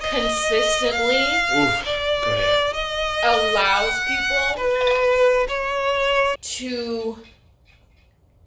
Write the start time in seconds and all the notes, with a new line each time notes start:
0.00 D#5
0.91 F5
1.85 D5
2.73 D#5
3.64 F#5
4.56 B4
5.48 C#5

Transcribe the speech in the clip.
consistently Ooh, go ahead. allows people to